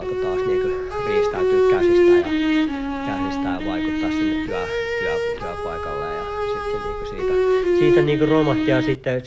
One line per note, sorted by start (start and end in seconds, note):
0.02 0.90 F#4
0.90 1.35 G#4
1.35 1.78 F#4
1.78 2.23 F4
2.25 2.67 D#4
2.67 3.57 C#4
3.59 4.48 D#4
4.48 5.37 A#4
5.40 7.18 G#4
7.18 7.63 F#4
7.63 8.06 F4
8.06 8.95 D#4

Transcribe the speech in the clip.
alkoi taas niin riistäytyä käsistä ja, käsistä ja vaikuttaa sinne työ, työ, työpaikalle ja sitten se niin kuin siitä, siitä niin kuin romahti ja sitten,